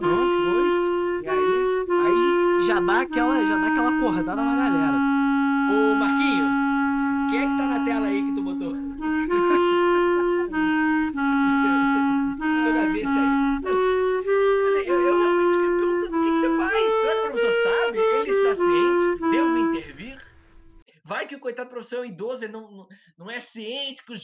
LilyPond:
\new Staff \with { instrumentName = "clarinet" } { \time 4/4 \tempo 4 = 97 f'2 fis'4 f'4~ | f'4 dis'2 cis'4~ | cis'1~ | cis'2~ cis'8 dis'8 f'4~ |
f'4 dis'4 cis'2 | dis'4 cis'4 fis'4 g'4 | f'2 e'4 a'4 | ais'4 a'8 g'8 f'4 e'4 | }